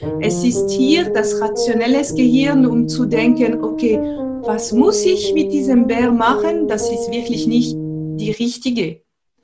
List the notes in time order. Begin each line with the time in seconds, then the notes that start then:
0.02 D#3
0.23 F3
0.53 G3
1.03 G#3
1.54 A#3
2.08 D#3
3.11 D#4
3.92 D4
4.16 C4
4.43 A#3
4.70 G#3
5.22 G3
5.73 C4
6.00 A#3
6.26 G#3
6.79 A#3
7.30 D#3